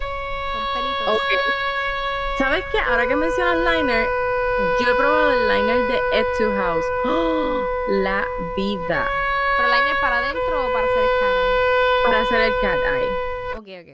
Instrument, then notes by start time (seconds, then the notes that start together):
oboe
0.00 C#5
2.86 B4
8.93 C#5
10.34 B4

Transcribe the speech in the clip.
Son pelitos. Ok. ¿Sabes qué? Ahora que mencionas liner, yo he probado el liner de to House. ¡Oh! La vida. ¿Pero liner para adentro o para hacer el cat eye? Para hacer el cat eye. Ok, ok.